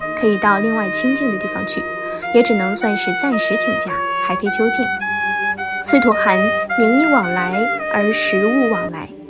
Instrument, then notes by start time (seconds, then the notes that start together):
trumpet
0.00 D#5
2.21 F5
2.80 F#5
3.31 D#5
3.87 C#5
4.45 F#5
5.00 G#5
5.57 F#5
5.87 F5
6.11 D#5
6.68 F5
7.23 F#5
7.52 F5
7.79 D#5